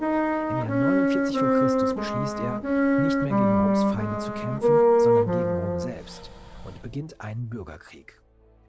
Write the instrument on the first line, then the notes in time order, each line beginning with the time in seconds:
bassoon
0.00 D#4
0.67 C#4
1.32 C4
1.95 G#3
2.61 C#4
3.29 G3
3.95 G#3
4.60 A#3
5.25 F3